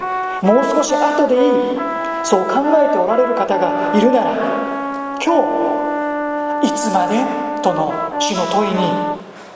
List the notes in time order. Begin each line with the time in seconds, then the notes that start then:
0.00 F#4
0.45 E4
0.88 D4
1.32 B3
1.77 E4
2.62 D4
3.09 E4
3.49 D4
4.38 C#4
5.25 D4
7.89 E4
8.12 D4
8.33 E4
8.74 D4